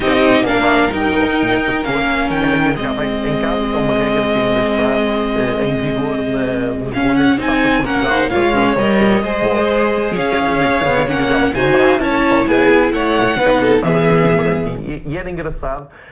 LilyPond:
<<
  \new Staff \with { instrumentName = "violin" } { \time 4/4 \tempo 4 = 130 dis''4 f''4 g''2 | f''4 g''4 dis''2~ | dis''1~ | dis''2. f''8 fis''8 |
gis''4 fis''4 f''4 dis''4~ | dis''2 f''2 | fis''4 gis''4 a''4 gis''4 | fis''2 e''2 | }
  \new Staff \with { instrumentName = "violin" } { \time 4/4 g'4 ais'2.~ | ais'2 gis'2~ | gis'1~ | gis'1~ |
gis'4 ais'8 c''8 cis''2 | c''2 cis''2~ | cis''4 c''4 cis''4 gis'4 | cis''4 b'8 a'8 gis'2 | }
  \new Staff \with { instrumentName = "viola" } { \time 4/4 dis'4 d'4 dis'2 | cis'2 c'2~ | c'1~ | c'2. cis'4 |
dis'4 cis'8 dis'8 f'8 cis'8 ais'4 | gis'1 | cis'4 fis'4 e'2~ | e'4 dis'4 b2 | }
  \new Staff \with { instrumentName = "cello" } { \time 4/4 c'4 ais4 dis'2 | ais4 dis4 gis2~ | gis1~ | gis2. cis'4 |
c'4 ais4 gis4 g4 | gis2 cis'4. b8 | ais4 dis'4 cis'4 b4 | a4 b4 e2 | }
>>